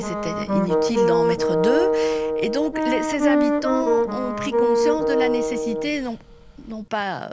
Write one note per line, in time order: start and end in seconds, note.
0.00 0.45 G#3
0.47 0.67 G3
0.67 0.89 D#3
0.94 1.36 A#3
1.36 2.71 D#3
2.72 3.17 D#4
3.18 3.62 D4
3.62 3.84 C4
3.84 4.06 A#3
4.06 4.50 G#3
4.50 4.95 A#3
4.98 5.88 D#3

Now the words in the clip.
c'était inutile d'en mettre deux. Et donc, ces habitants ont pris conscience de la nécessité, non, pas,